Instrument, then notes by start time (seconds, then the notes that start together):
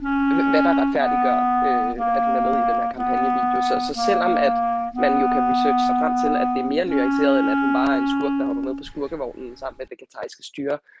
clarinet
0.00 C#4
0.97 B3
1.95 A#3
2.94 B3
3.93 A#3
4.92 B3
6.85 C#4